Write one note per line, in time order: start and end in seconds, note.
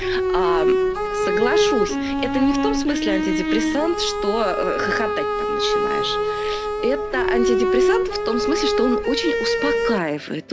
0.00 0.95 F#4
0.95 1.89 G#4
1.89 2.84 C#4
2.87 3.78 D#4
3.78 7.11 G#4
7.13 8.08 F#4
8.09 9.04 G#4
9.04 9.98 A#4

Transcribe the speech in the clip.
А, соглашусь. Это не в том смысле антидепрессант, что э, хохотать там начинаешь. Это антидепрессант в том смысле, что он очень успокаивает.